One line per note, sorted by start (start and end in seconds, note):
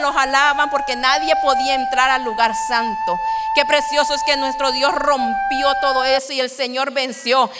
0.00 1.03 G#5
1.05 2.05 G5
2.05 5.15 A5
5.15 6.18 G5